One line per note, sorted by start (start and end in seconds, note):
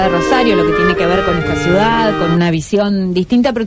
0.00 0.24 C4
0.00 0.72 D#4
0.00 0.46 G4
0.00 0.70 C5
0.25 0.47 A#3
0.46 0.92 G#3
0.46 0.94 G#4
0.70 0.96 F4
0.70 0.94 D5
0.92 1.40 G3
0.92 1.41 G4
0.92 2.37 A#4
0.92 1.39 D#5
1.39 1.88 D3
1.39 1.89 G#4
1.39 1.87 F5
1.88 2.36 D#3
1.88 2.37 G4
1.88 2.37 D#5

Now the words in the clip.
de Rosario, lo que tiene que ver con esta ciudad, con una visión distinta, pero